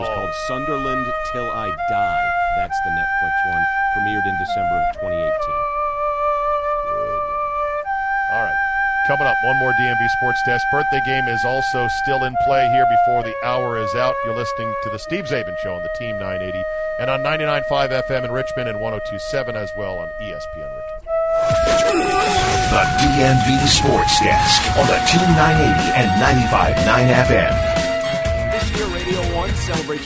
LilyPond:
\new Staff \with { instrumentName = "flute" } { \time 4/4 \tempo 4 = 67 dis''2 f''4 g''4~ | g''4 f''8 dis''8 d''2~ | d''8. g''2.~ g''16~ | g''4.~ g''16 f''4 cis''4~ cis''16~ |
cis''8. dis''2.~ dis''16~ | dis''2.~ dis''8 e''8~ | e''8 fis''2 gis''4 fis''8~ | fis''4.~ fis''16 e''2~ e''16 | }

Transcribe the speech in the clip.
is Oh. called Sunderland Till I Die. That's the Netflix one. Premiered in December of 2018. Good one. All right. Coming up, one more DMV Sports Desk. Birthday game is also still in play here before the hour is out. You're listening to the Steve Czaban Show on the Team 980 and on 99.5 FM in Richmond and 102.7 as well on ESPN Richmond. The DMV Sports Desk on the Team 980 and 95.9 FM. This year, Radio 1 celebrates